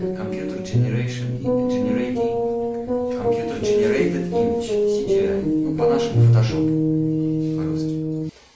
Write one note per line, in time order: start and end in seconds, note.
0.00 0.72 F#3
0.73 1.44 B2
1.44 2.15 B3
2.15 2.87 A#3
2.87 3.23 B3
3.23 3.59 A#3
3.61 3.97 G#3
3.97 4.31 F3
4.31 4.67 A#3
4.67 5.03 G#3
5.07 5.41 G3
5.41 5.77 D#3
5.78 6.12 A#3
6.12 6.48 A#2
6.49 8.29 D#3